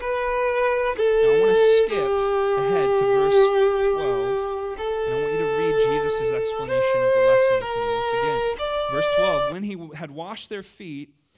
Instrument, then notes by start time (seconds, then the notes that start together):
violin
0.00 B4
0.97 A4
1.90 G4
4.77 A4
6.67 C5
7.61 A#4
8.58 D5